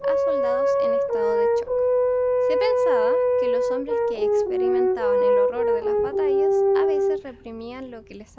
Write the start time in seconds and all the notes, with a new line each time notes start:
0.00 C#5
1.09 A#4
1.66 B4
3.87 A#4
4.17 G#4
4.45 F#4
4.98 B4
5.55 A#4
5.81 G#4
6.11 G4